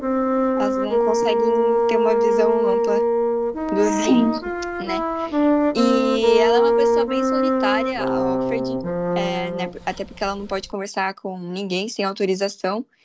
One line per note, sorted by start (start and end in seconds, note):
0.00 0.88 C4
0.89 3.53 A#3
3.53 4.41 D#4
4.41 4.85 F4
4.85 5.29 E4
5.30 5.74 D4
5.75 6.19 C4
6.21 7.06 A#3
7.06 7.94 C4
7.96 8.82 C3
8.82 9.70 F3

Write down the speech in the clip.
Elas não conseguem ter uma visão ampla do ambiente, Sim. né? E ela é uma pessoa bem solitária, a Alfred, é, né, até porque ela não pode conversar com ninguém sem autorização.